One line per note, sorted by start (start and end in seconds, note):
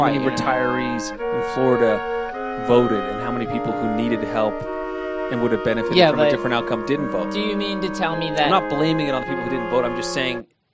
0.00 1.17 G#3
0.00 1.15 D#4
0.00 1.18 C5
0.00 1.15 G#5
1.15 2.31 A#3
1.15 2.31 A#4
1.15 2.32 C#5
1.15 3.45 F#5
2.31 3.46 C4
2.31 4.62 G#4
2.31 3.48 D#5
3.45 4.63 D4
3.45 8.10 A#4
3.45 4.02 F5
4.05 5.77 D#5
4.62 5.78 D#4
4.62 5.77 F#4
5.77 6.33 A#3
5.77 6.93 F4
5.77 8.08 C#5
6.33 6.90 G#3
6.93 8.09 G3
6.93 9.24 D#4
8.09 9.24 G#3
8.09 10.40 G#4
8.09 9.25 C5
9.24 10.40 F3
9.24 10.40 F4
9.24 10.40 C#5